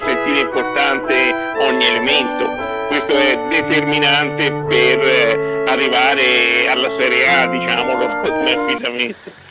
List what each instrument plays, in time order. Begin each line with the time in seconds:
0.00 tuba E4, trombone G#4, horn B4, trumpet E5
0.52 tuba D#4, trombone F#4, trumpet F#5
1.03 trombone E4, tuba E4, trumpet G5
1.53 tuba A3, horn C#5, trumpet A5
2.05 tuba B3, trombone D4, horn D5, trumpet G5
2.58 tuba C#4, trombone E4, horn A4
3.08 tuba D4, trombone D4, trumpet F#5
3.62 tuba D3
4.66 tuba A3, trombone C#4, trumpet E5
7.25 tuba F3, trombone C4, trumpet F5
7.73 tuba A#3, trombone D4, horn A#4
8.26 tuba D#4, trombone D#4, trumpet G5
8.51 tuba D4, trombone F4, trumpet F5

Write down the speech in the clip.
sentire importante ogni elemento questo è determinante per eh, arrivare alla Serie A, diciamolo tranquillamente.